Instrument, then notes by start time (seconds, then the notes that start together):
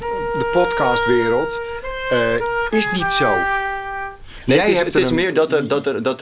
oboe
0.00 A#4
1.82 C5
2.39 A#4
2.71 G#4
2.99 G4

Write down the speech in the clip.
de podcastwereld is niet zo. Nee, Jij het is, hebt het is er een- meer dat er, dat er, dat